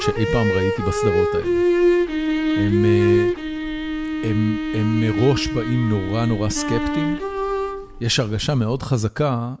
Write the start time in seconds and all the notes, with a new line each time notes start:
0.00 G#4
0.15 A#4
0.78 G#4
1.43 F4
2.08 D#4
2.70 F4
3.36 D#4
6.55 D4
7.20 G4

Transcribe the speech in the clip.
שאי פעם ראיתי בסדרות האלה. הם, הם, הם מראש באים נורא נורא סקפטיים, יש הרגשה מאוד חזקה